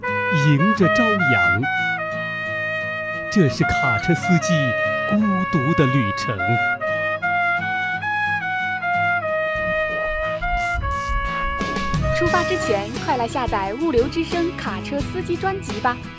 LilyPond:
\new Staff \with { instrumentName = "trumpet" } { \time 4/4 \tempo 4 = 150 b'4. cis''8 dis''4 f''4 | fis''4 dis''2.~ | dis''4 f''4 fis''8 f''8 dis''4~ | dis''4 cis''2. |
f''4 dis''4 f''4 fis''4 | gis''4 fis''4 f''4 dis''4~ | dis''2 f''4 cis''4~ | cis''2 dis''2 | }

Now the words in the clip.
迎着朝阳。这是卡车司机孤独的旅程。出发之前，快来下载《物流之声》卡车司机专辑吧。